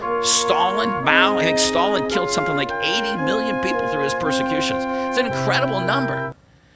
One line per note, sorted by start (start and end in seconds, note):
0.00 1.07 A#3
0.00 1.03 F4
0.00 1.05 A#4
0.00 1.05 C#5
1.03 2.12 C4
1.03 2.08 D#4
1.03 2.63 G#4
1.03 2.10 D#5
2.10 3.17 C#4
2.10 5.29 F4
2.10 2.63 F5
2.65 3.18 A#4
2.65 3.16 G5
3.16 3.69 C4
3.16 5.79 C5
3.16 4.22 G#5
3.69 4.21 A#3
4.22 5.27 C4
4.22 6.32 G5
5.28 6.32 C3
5.28 6.32 E4
5.79 6.32 A#4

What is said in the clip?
Stalin, Mao. I think Stalin killed something like 80 million people through his persecutions. It's an incredible number.